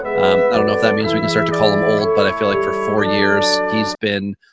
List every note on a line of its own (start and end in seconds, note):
0.00 0.52 G#3
0.00 0.98 B3
0.00 0.52 B4
0.00 0.53 E5
0.53 1.02 F#3
0.53 1.23 A4
0.53 1.02 D5
1.03 1.99 E3
1.03 3.00 E4
1.03 1.50 E5
1.23 1.97 G#4
1.50 2.00 D5
1.99 2.48 A3
1.99 3.95 A4
1.99 2.98 C#5
2.50 2.99 G3
2.98 3.95 F#3
2.98 3.95 D4
2.98 3.95 D5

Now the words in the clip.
Um, I don't know if that means we can start to call him old, but I feel like for four years he's been